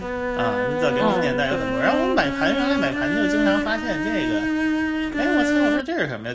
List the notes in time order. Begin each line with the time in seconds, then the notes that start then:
0.00 B3
1.45 C4
2.19 C#4
2.92 D4
3.66 D#4
5.13 D4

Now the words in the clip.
啊。那到零零年代有很多，然后我买盘原来买盘就经常发现这个。哎，我操！我说这是什么呀？